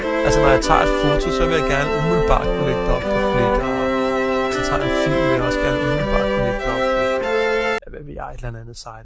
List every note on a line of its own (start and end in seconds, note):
0.00 0.60 A3
0.00 0.62 E4
0.00 0.60 A4
0.00 0.60 C5
0.60 1.20 B3
0.60 1.21 D4
0.60 1.81 G4
0.60 1.21 D5
1.21 3.01 C4
1.21 1.82 C4
1.21 2.41 E5
1.82 2.42 A3
1.82 3.02 A4
2.42 3.02 F3
2.42 3.62 D5
3.02 3.59 G3
3.02 3.61 B3
3.02 5.72 G4
3.59 4.79 C3
3.59 4.51 C4
3.59 4.79 E5
4.53 4.80 D4
4.79 5.41 C4
4.79 5.39 E4
4.79 5.09 D5
5.10 5.40 C5
5.39 5.99 B3
5.39 5.99 D4
5.39 6.58 D5
5.73 6.01 A4
5.99 6.59 G3
5.99 7.21 G4
5.99 6.59 B4
6.58 7.20 C4
6.58 7.78 C5
6.58 7.19 E5
7.20 7.78 A3
7.20 7.78 A4
7.20 7.78 F5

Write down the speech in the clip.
Altså når jeg tager et foto, så vil jeg gerne umiddelbart kunne lægge det op på Flickr, og hvis jeg tager en film, vil jeg også gerne umiddelbart kunne lægge det op på, ja, hvad ved jeg, et eller andet site.